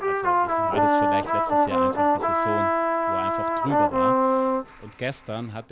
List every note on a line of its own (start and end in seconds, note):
0.00 0.24 G4
0.24 0.48 F4
0.48 0.72 E4
0.75 1.25 D4
1.25 1.49 E4
1.49 1.69 D4
1.69 1.94 C4
1.95 2.20 D4
2.22 3.69 E4
3.70 3.91 D4
3.91 4.65 C4